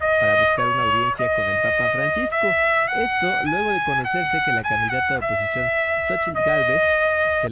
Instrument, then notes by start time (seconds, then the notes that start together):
trumpet
0.00 D#5
0.57 C#5
1.18 D#5
2.31 E5
2.88 F#5
3.45 G#5
4.04 F#5
4.63 G#5
4.89 F#5
5.21 E5
6.34 D#5